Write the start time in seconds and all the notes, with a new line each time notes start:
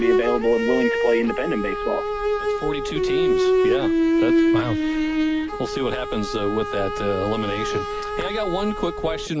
0.00 F#4
0.22 G#4
0.41 A#4
1.26 G#4
2.95 F#4
3.80 E4
4.63 D#4
5.48 G#4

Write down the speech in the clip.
be available and willing to play independent baseball. That's 42 teams. Yeah, that's wow. We'll see what happens uh, with that uh, elimination. Hey, I got one quick question